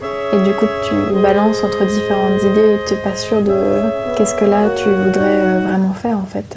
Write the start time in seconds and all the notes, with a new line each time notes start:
0.00 C#4 G#4 C#5 E5
1.12 G#3 C5 D#5
3.45 C#4 C#5 E5
4.05 B3
4.60 A#3 F#4 F#5
5.18 D#4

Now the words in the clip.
et du coup tu balances entre différentes idées et tu n'es pas sûr de qu'est-ce que là tu voudrais euh, vraiment faire en fait.